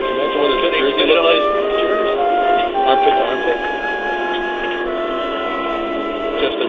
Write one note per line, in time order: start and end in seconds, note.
0.00 1.07 C5
1.09 1.61 D5
1.61 2.15 D#5
2.15 2.70 F5
2.73 3.24 G5
3.24 4.85 G#5
4.85 6.47 E5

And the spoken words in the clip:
Can you imagine what his jersey looked like? jersey? Armpit to armpit. Justin